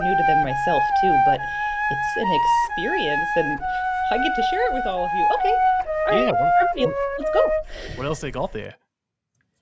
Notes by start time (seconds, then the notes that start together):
0.00 G5
0.47 G#5
0.91 G5
1.37 G#5
2.22 A#5
2.68 G#5
3.59 F#5
4.95 G#5
5.38 F#5
5.85 D#5
6.30 F5
6.76 C#5
7.20 D#5